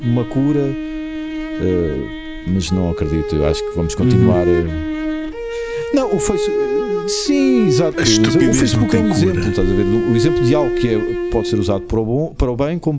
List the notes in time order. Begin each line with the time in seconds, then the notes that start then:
0.00 D#4
2.67 G#4
3.99 F#4
4.32 F4
4.65 D#4
5.32 A#4
5.98 G#4
7.25 F#4
7.94 E4
8.60 D#4
9.26 F4